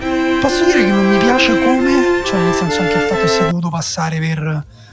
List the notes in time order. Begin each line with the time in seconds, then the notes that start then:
0.00 C4 E4 C5 G5
0.46 D4 F4
0.89 E4 G4
1.33 C4 E4
1.78 F4 A5
2.23 E4 G4
2.65 D4 A4 F5
3.09 C4 E5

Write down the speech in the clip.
posso dire che non mi piace come, cioè nel senso anche il fatto che è dovuto passare per